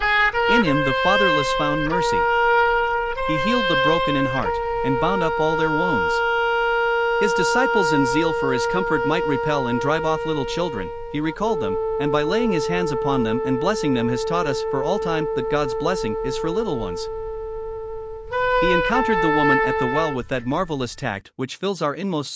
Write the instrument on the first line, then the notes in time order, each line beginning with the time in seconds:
oboe
0.00 G#4
0.33 A#4
0.65 C5
1.90 A#4
3.16 C5
4.43 A#4
11.37 A4
18.31 B4
18.92 A4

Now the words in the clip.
In him the fatherless found mercy. He healed the broken in heart, and bound up all their wounds. His disciples in zeal for his comfort might repel and drive off little children, he recalled them, and by laying his hands upon them and blessing them has taught us for all time that God's blessing is for little ones. He encountered the woman at the well with that marvelous tact which fills our inmost